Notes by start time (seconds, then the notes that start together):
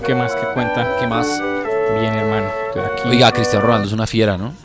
0.00 A#3 F#4 C#5 F#5
0.29 E4
0.54 B3 D4 B4 G5
0.82 C#4 E4
1.09 D4 F#4 A4 F#5
1.38 G4 B4
1.63 A3 A4 C#5 E5
2.76 A#3 F#4 F#5
3.31 B3 B4 D5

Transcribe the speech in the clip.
¿Qué más? ¿Qué cuenta? ¿Qué más? Bien, hermano. Estoy aquí. Oiga, Cristiano Ronaldo es una fiera, ¿no?